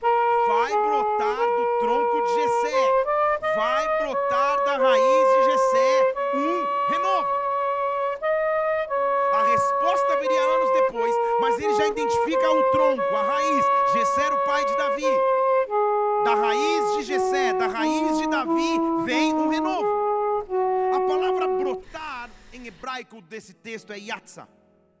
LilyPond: \new Staff \with { instrumentName = "saxophone" } { \time 4/4 \tempo 4 = 88 ais'4 gis'4 ais'2 | c''8 d''8 dis''4 cis''4 c''4~ | c''4 cis''2. | dis''4 cis''2 c''4 |
ais'4 gis'8 ais'8 c''4 cis''4~ | cis''2 c''4 gis'4~ | gis'4 fis'4 dis'4 e'4 | dis'4 gis'4 fis'2 | }